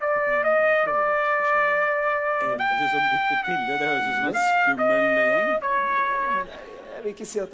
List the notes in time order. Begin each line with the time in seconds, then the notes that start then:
0.00 D5
0.43 D#5
0.86 D5
2.58 G5
3.43 F#5
4.33 F5
4.77 D#5
5.61 C#5